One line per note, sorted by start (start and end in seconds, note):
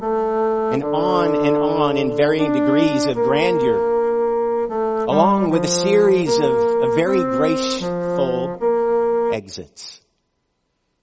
0.00 0.78 A3
0.80 2.36 D3
2.36 3.14 D4
3.14 4.68 A#3
4.68 5.07 A3
5.09 5.48 G3
5.49 6.25 F3
6.25 7.03 A#3
7.03 7.79 C4
7.79 8.57 F3
8.59 9.35 A#3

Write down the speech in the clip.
And on and on in varying degrees of grandeur, along with a series of, of very graceful exits.